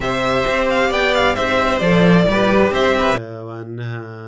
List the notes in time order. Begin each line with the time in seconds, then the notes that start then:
0.00 C3 G4 C5 E5
0.46 C4
0.69 F5
0.89 B3 D5 G5
1.14 F5
1.34 C4 C5 E5
1.78 F3 A4 D5
2.27 G3 G4 B4
2.71 C4 C5 E5
2.98 B4